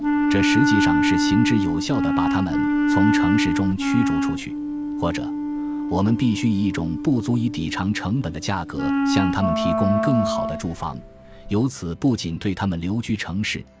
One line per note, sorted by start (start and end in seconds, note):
0.00 1.86 D4
1.86 2.48 C#4
2.48 3.73 D4
3.77 4.38 C#4
4.38 8.75 D4
8.75 9.37 C#4
9.37 10.62 A3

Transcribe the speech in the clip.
这实际上是行之有效的，把他们从城市中驱逐出去，或者，我们必须以一种不足以抵偿成本的价格向他们提供更好的住房，由此不仅对他们留居城市，